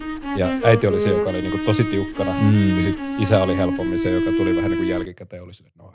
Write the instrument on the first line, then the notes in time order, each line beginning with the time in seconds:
viola
0.00 D#4
0.22 C#4
0.41 C4
0.60 A#3
0.86 G#3
1.27 D#4
2.15 C#4
2.53 D#4
2.97 C#4
3.79 E4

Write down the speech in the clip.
Ja äiti oli se, joka oli niin kuin tosi tiukkana mm. ja sitten isä oli helpommin se, joka tuli vähän niin kuin jälkikäteen oli että no